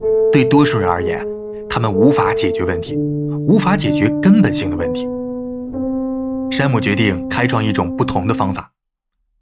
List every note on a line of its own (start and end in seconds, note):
0.00 0.95 A3
0.95 1.90 G#3
1.90 2.86 A3
2.87 3.83 D3
3.83 4.77 D4
4.77 5.72 B3
5.73 8.56 C4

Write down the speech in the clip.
对多数人而言，他们无法解决问题，无法解决根本性的问题。山姆决定开创一种不同的方法。